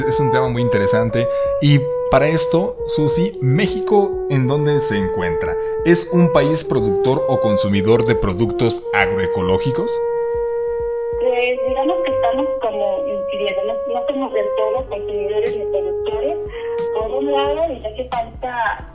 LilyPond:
\new Staff \with { instrumentName = "horn" } { \time 4/4 \tempo 4 = 109 a'4 b'4 cis''4 b'4~ | b'4 ais'4 fis'2 | a'2. b'4 | g'4 c''4 a'4 f'4 |
ais'1~ | ais'4 c''2 cis''4~ | cis''2 c''4 gis'4~ | gis'2 ais'4 gis'4 | }